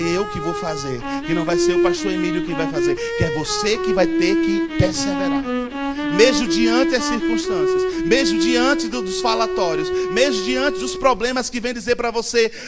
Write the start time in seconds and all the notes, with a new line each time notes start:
0.00 G#4
1.01 C#4
1.23 D#4
1.49 F4
1.97 D#4
2.48 C#4
2.74 F4
2.97 A#4
3.45 G#4
3.74 F#4
3.98 E4
4.69 D#4
4.94 C#4
5.43 B3
5.71 C#4
5.95 D4
6.45 E4
6.96 D4
7.20 E4
7.43 F#4
7.92 E4
8.93 F#4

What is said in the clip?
eu que vou fazer, que não vai ser o pastor Emílio que vai fazer, que é você que vai ter que perseverar. Mesmo diante das circunstâncias, mesmo diante dos falatórios, mesmo diante dos problemas que vem dizer para você,